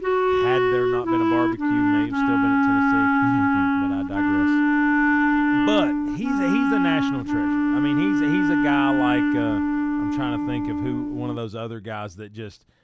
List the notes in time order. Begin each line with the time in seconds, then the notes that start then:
0.00 F#4
1.03 E4
1.57 D4
2.08 C#4
4.11 D4
6.20 C#4
7.24 D4